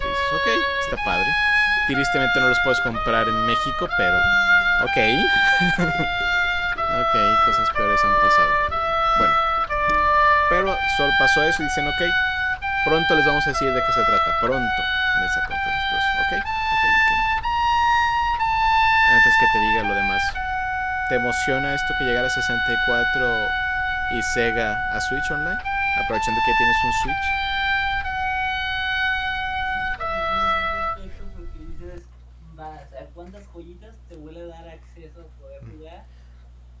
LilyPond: \new Staff \with { instrumentName = "oboe" } { \time 4/4 \tempo 4 = 62 cis''4 gis''4 f''4 dis''4 | f''4 g''4 f''4 e''4 | d''4 e''4 d''4 g''4 | fis''4 g''4 e''4 fis''4 |
g''4 a''4 ais''4 a''4~ | a''8 g''8 fis''2.~ | fis''2~ fis''8 g''8 a''4 | g''4 fis''2 e''4 | }